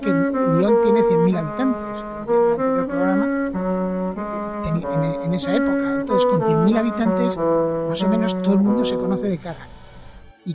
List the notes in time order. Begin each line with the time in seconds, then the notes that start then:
0.00 C#4
0.32 C4
0.66 A#3
1.31 G#3
2.26 A#3
2.56 C4
2.87 C#4
3.53 F#3
4.15 G#3
4.81 C#3
5.41 C#4
6.07 B3
6.38 A3
6.70 G#3
7.03 F#3
7.35 E3
7.98 F#3
8.63 B2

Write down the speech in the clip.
que Lyon tiene 100.000 habitantes, les decía en el anterior programa, eh, eh, en, esa época. Entonces, con 100.000 habitantes, más o menos todo el mundo se conoce de cara. Y